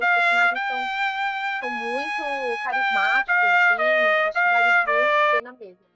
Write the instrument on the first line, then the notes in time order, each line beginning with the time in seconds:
trumpet
0.00 F5
0.54 G5
1.62 G#5
2.71 G5
3.27 F5
3.78 D#5
4.34 F5
4.86 D5